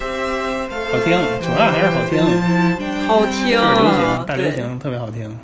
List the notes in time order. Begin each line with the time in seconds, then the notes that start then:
0.00 C4 G4 C5 E5
0.70 A3 A4 F5
1.40 E3 G4 G5
2.09 F3 F4 A5
2.46 E4
2.77 G3 D4 G5
3.15 C4
3.49 D4 B4
3.84 F5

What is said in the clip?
好听，主要还是好听，好听，就是流行，大流行特别好听。